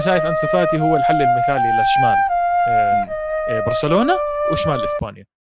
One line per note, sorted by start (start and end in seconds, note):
0.00 0.77 D#5
0.78 1.55 F5
1.55 2.28 G5
2.28 3.05 F5
3.06 3.83 D#5
3.86 4.99 D5